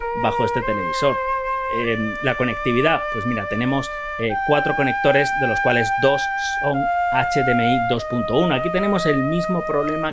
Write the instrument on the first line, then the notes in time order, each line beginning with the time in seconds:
flute
0.00 A#4
0.61 C5
1.83 D5
4.28 G5
6.73 F5
7.96 D#5